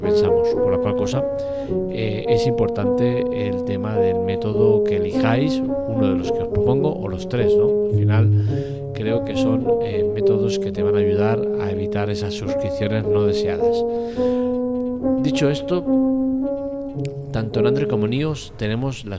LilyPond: \new Staff \with { instrumentName = "tuba" } { \time 4/4 \tempo 4 = 106 gis8 ais8 b4 cis'4 fis4 | ais4 b2 ais4 | gis4 c'4 cis'8 c'8 ais8 gis8 | fis4 gis4 gis,4 cis4 |
cis'8 c'8 ais8 gis8 g4 gis4~ | gis2 cis'4 gis4 | ais4 b4. c'8 cis'4 | c'4 cis'4 cis4 gis4 | }